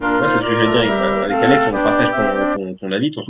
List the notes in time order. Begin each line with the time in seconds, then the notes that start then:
0.00 A#2 D4 F4 A#4
0.21 D#4 C5
0.41 A#3 F4 A#4 D5
0.65 A3
0.83 G3 G4 E5
1.27 A3 C4 A4 F5
1.71 B3 D4 G4 D5
2.12 C4 E5
2.37 D4 D5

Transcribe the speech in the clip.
Ouais, c'est ce que j'allais dire avec, euh, avec Alex. On partage ton, ton, ton avis, ton Mm.